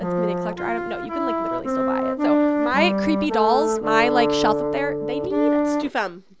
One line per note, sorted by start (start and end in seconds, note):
0.00 0.55 F3
0.56 1.08 F4
1.08 1.62 E4
1.63 2.17 C4
2.17 2.71 D4
2.73 3.28 G3
3.28 3.80 A3
3.80 5.29 D3
5.29 5.84 D4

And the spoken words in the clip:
It's gonna be a collector item. No, you can like literally still buy it. So my creepy dolls, my like shelf up there, they need It's too fun.